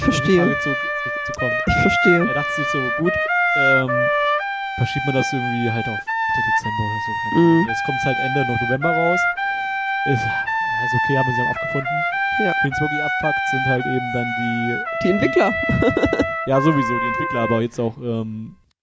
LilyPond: \new Staff \with { instrumentName = "trumpet" } { \time 4/4 \tempo 4 = 109 d''2~ d''8 dis''8 f''4 | d''4. dis''8 f''4 d''4 | g''2. a''4 | ais''2 g''2 |
f''4 g''2 a''4~ | a''4 e''8 f''8 g''4 fis''4 | g''4 fis''2 e''4~ | e''2 c''2 | }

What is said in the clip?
die verstehe. Frage zu, zu, zu kommen. Ich verstehe. Er dachte sich so, gut, ähm, verschiebt man das irgendwie halt auf Mitte Dezember oder so, keine Mhm. Ahnung. Jetzt kommt es halt Ende noch November raus. Ist, ja, ist okay, haben wir sie haben abgefunden. Ja. Wen es wirklich abfuckt, sind halt eben dann die, Die Entwickler. ja sowieso die Entwickler, aber jetzt auch ähm,